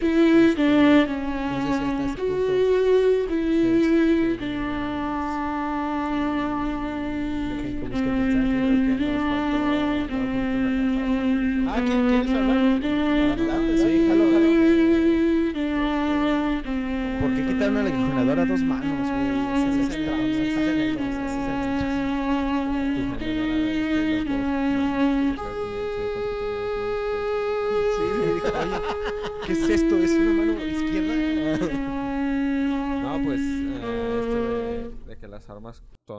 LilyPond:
\new Staff \with { instrumentName = "viola" } { \time 4/4 \tempo 4 = 55 e'8 d'8 cis'4 fis'4 e'4 | d'2.~ d'16 c'8.~ | c'16 d'4 c'4. b8 c'8 d'16~ | d'16 e'2 d'4 c'8.~ |
c'4~ c'16 cis'4 dis'4 cis'8.~ | cis'4~ cis'16 dis'4 cis'4 gis'8.~ | gis'2. e'4 | dis'4 cis'2 ais4 | }